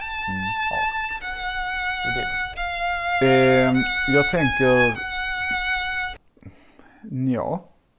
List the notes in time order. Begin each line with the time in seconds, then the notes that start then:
0.00 A5
1.21 F#5
2.56 F5
3.74 F#5
4.37 G#5
4.95 F#5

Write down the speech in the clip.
Mm. har i Bibeln? Ehm, jag tänker... Ja.